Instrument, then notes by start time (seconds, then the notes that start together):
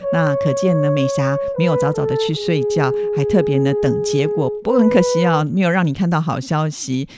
horn
0.00 C#5
1.55 B4
1.93 A4
2.33 G#4
4.64 B4